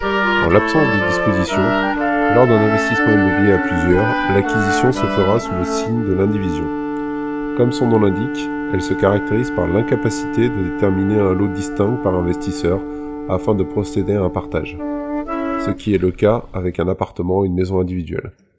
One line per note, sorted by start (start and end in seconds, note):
0.00 0.51 G3
0.00 0.23 G4
0.00 0.48 A#4
0.00 0.50 D5
0.23 0.47 F4
0.48 0.73 A3
0.48 0.98 E4
0.48 1.46 A4
0.48 0.98 C#5
0.73 0.97 G3
0.98 1.48 F3
0.98 1.22 F4
0.98 1.47 D5
1.24 1.48 E4
1.47 1.94 G3
1.47 2.48 D4
1.47 1.96 A#4
1.47 1.82 E5
1.82 1.94 G5
1.94 2.43 D3
1.94 3.91 A4
1.94 2.45 F5
2.45 2.94 A3
2.45 2.95 C#4
2.45 2.93 E5
2.93 5.40 D4
2.93 3.45 D4
2.93 3.91 F#5
3.45 3.94 C#4
3.91 4.43 B3
3.91 4.40 B4
3.91 4.40 G5
4.40 4.92 A3
4.40 4.92 F#4
4.40 4.89 F#5
4.93 5.42 G3
4.93 5.40 B4
4.93 5.93 E5
5.40 5.88 A3
5.40 5.89 C#4
5.40 15.72 A4
5.88 14.73 D3
5.88 15.24 D4
5.88 15.25 F#5
14.77 15.25 D4
15.25 15.75 C#4
15.25 15.75 E4
15.25 15.74 E5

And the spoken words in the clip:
En l'absence de disposition, lors d'un investissement immobilier à plusieurs, l'acquisition se fera sous le signe de l'indivision. Comme son nom l'indique, elle se caractérise par l'incapacité de déterminer un lot distinct par investisseur afin de procéder à un partage. Ce qui est le cas avec un appartement ou une maison individuelle.